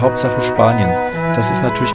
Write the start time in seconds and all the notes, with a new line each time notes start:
0.00 B2 D#4 F#4 B4
0.54 B3 B4 F#5
1.12 E3 E4 G#5
1.42 F#3
1.67 G#3 B5